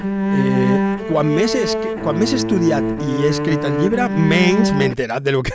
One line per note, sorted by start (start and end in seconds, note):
0.00 0.98 G3
0.98 1.96 A3
1.99 2.97 A2
2.97 3.91 D3
3.91 4.90 G3